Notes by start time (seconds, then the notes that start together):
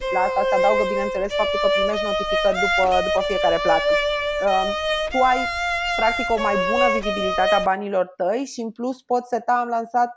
0.00 C5
1.30 D5
1.92 D#5
2.54 F5
2.91 D#5
3.20 D5
4.46 D#5
5.11 F5
6.37 C#5
7.02 D#5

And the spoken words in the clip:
La asta se adaugă, bineînțeles, faptul că primești notificări după, după fiecare plată. Tu ai practic o mai bună vizibilitate a banilor tăi și în plus poți seta, am lansat